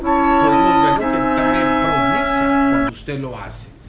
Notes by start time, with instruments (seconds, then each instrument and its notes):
0.00 bassoon C#4, clarinet E4, oboe C#5, flute A5
0.51 oboe D#5
0.98 bassoon C4, clarinet D#4, oboe E5, flute G#5
1.93 clarinet C#4, bassoon C#4